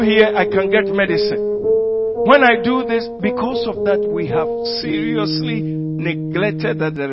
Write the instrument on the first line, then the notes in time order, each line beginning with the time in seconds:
tuba
0.00 G#3
0.51 G3
1.06 G#3
1.62 A3
2.15 A#3
3.22 B3
3.51 A#3
3.74 G#3
4.29 A#3
4.82 D#3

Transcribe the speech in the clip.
here, I can get medicine. When I do this, because of that, we have seriously neglected that there